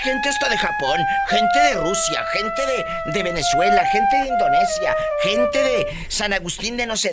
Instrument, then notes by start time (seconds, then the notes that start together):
flute
0.00 G#5
0.84 G5
1.29 F5
1.69 E5
3.40 F5
3.82 G5
4.28 F5
4.68 D#5
5.10 D5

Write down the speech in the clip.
gente hasta de Japón, gente de Rusia, gente de, de Venezuela, gente de Indonesia, gente de San Agustín de no sé